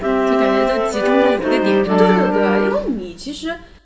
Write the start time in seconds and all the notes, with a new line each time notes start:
0.00 C4 G4 E5
0.71 A4
0.91 B3 B4 D5
0.98 G4
1.40 A3 D#4 F#4 C5
1.61 G3 G4
1.84 F#3 D4 A4 D5
2.22 C5
2.30 G3 G4 A#4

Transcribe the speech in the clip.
就感觉都集中在一个点上。对对对，因为你其实